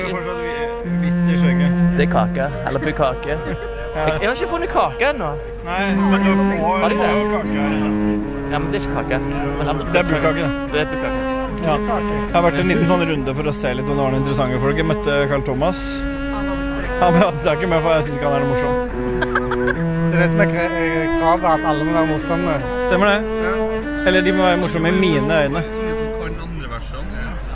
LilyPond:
\new Staff \with { instrumentName = "cello" } { \time 4/4 \tempo 4 = 73 ais4 f2 ais4~ | ais2. g4 | gis4 gis,4 cis2 | cis'4 c'4 gis4 cis'4 |
gis2. cis'4~ | cis'8 b8 ais4 b4 b,4 | e4 e'4 dis'4 cis'8 b8 | a4 d'4 gis4 a4 | }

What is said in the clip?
har du fortsatt hvitt i skjegget. Det er kake. Eller bukake. Jeg, jeg har ikke funnet kake ennå. Nei, men du får Har de det? jo kake her. Ja, men det er ikke kake. Men, Det er bukake, det. Det er bukake. Ja. Jeg har vært en liten sånn runde for å se litt om det var noen interessante folk. Jeg møtte Carl Thomas. Han prater ikke med, for jeg syns ikke han er noe morsom. Det er det som er kravet, at alle må være morsomme. Stemmer det? Ja. Eller de må være morsomme i mine øyne. Ingen som kan andre versene?